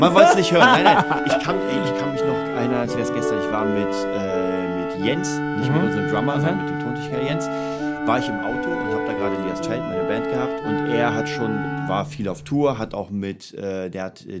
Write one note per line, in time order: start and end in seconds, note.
0.00 0.72 C#4
0.00 0.71 E4
0.00 1.45 A4
0.00 0.74 E5
0.72 1.43 D4
0.72 1.10 D4
0.72 1.44 F#5
1.10 1.44 C#4
1.44 2.14 G3
1.44 2.14 D4
1.44 2.13 B4
1.44 2.85 E5
2.13 2.84 A3
2.13 2.84 C#4
2.13 2.48 A4
2.51 2.86 G4
2.84 3.19 B3
2.84 4.26 D4
2.84 3.56 F#4
2.84 3.57 D5
3.19 3.54 A3
3.56 4.27 G3
3.56 4.26 B4
3.56 4.98 E5
4.26 4.94 A3
4.26 4.97 C#4
4.26 8.49 A4
4.94 7.06 D3
4.94 7.10 D4
4.94 7.10 F#5
7.09 7.77 A3
7.09 7.80 C#4
7.09 7.78 E5
7.77 8.12 D4
7.77 9.92 D4
7.77 9.19 F#5
8.15 8.50 C#4
8.50 8.84 B3
8.50 9.91 B4
8.84 9.17 A3
9.17 9.52 G3
9.17 10.60 E5
9.58 9.90 E3
9.90 10.60 A3
9.90 10.61 C#4
9.90 12.03 A4
10.60 12.02 D3
10.60 11.31 D4
10.60 12.03 F#5
11.31 12.02 C#4